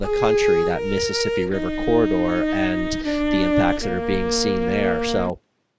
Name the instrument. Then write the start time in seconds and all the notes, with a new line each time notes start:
viola
0.03 G#4
0.73 A#4
1.53 D#4
3.04 D4
3.81 A#3